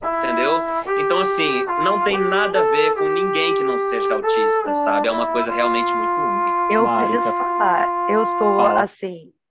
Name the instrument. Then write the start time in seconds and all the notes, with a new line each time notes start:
trombone
0.03 E4
0.86 G4
1.68 F4
2.12 G4
2.54 A4
2.96 G4
4.22 A4
4.65 D4
5.08 E4
5.48 F4